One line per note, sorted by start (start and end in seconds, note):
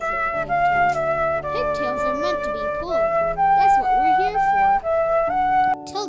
0.00 0.46 E5
0.48 0.93 F5
0.93 1.41 E5
1.42 2.86 D5
2.87 3.35 E5
3.36 3.82 G5
3.82 4.30 F#5
4.33 4.81 G5
4.82 5.29 E5
5.29 5.74 F#5